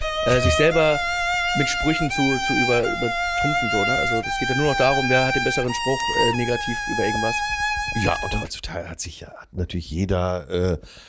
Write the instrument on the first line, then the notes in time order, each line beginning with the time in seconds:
violin
0.01 D#5
0.71 F5
2.09 G5
2.83 F5
4.23 G5
5.68 A#5
6.33 G#5